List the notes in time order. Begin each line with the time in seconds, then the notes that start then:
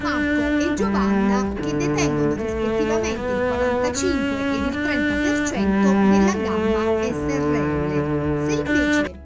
0.00 D4
0.77 G3
1.60 D3
2.37 A3
3.16 B3
3.94 C#4
4.72 D4
5.55 G3
6.32 A3
7.09 D3
8.66 D4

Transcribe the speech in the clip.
Marco e Giovanna che detengono rispettivamente il 45 ed il 30% della gamma SRL. Se invece